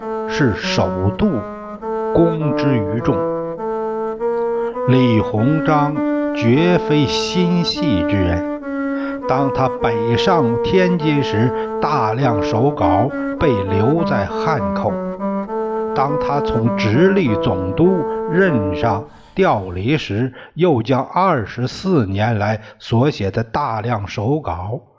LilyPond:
\new Staff \with { instrumentName = "bassoon" } { \time 4/4 \tempo 4 = 101 a4 fis4 gis4 a4 | d4 e4 a4 ais4 | b4 cis'4 d'4 a4~ | a4 d'4. cis'4 b8~ |
b8 ais2 a4.~ | a8 d4 d'8 cis'8 b8 a8 g8 | a8 g8 fis8 g8 a4 b8 a8 | g8 fis8 e4 a4 d4 | }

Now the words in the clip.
是首度公之于众。李鸿章绝非心细之人。当他北上天津时，大量手稿被留在汉口；当他从直隶总督任上调离时，又将二十四年来所写的大量手稿